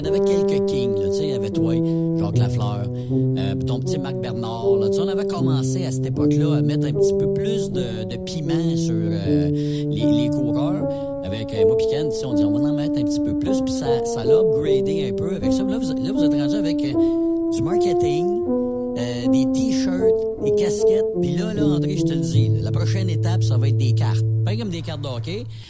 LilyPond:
\new Staff \with { instrumentName = "tuba" } { \time 4/4 \tempo 4 = 78 g2 e4 b,4 | c4 fis4 g4 c4 | d4 g4 fis4 e4 | d4 d'4 cis'4 a4 |
d'4. c'8 ais8 a8 g4 | c'4 d'4 e'4 f'4 | b4 c'4 a8 gis8 a8 f8 | d8 e8 a,2. | }